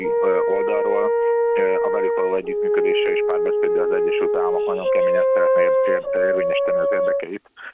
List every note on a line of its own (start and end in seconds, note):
0.00 2.40 A#4
2.43 4.82 G#4
4.82 6.02 C5
6.03 7.23 C#5